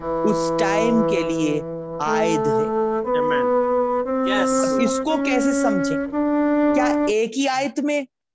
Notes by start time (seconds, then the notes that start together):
0.00 E3
2.04 A3
3.03 B3
4.04 C4
5.06 C#4
6.11 D4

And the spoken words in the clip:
उस टाइम के लिए आयद है। Amen. Yes. अब इसको कैसे समझें? क्या एक ही आयत में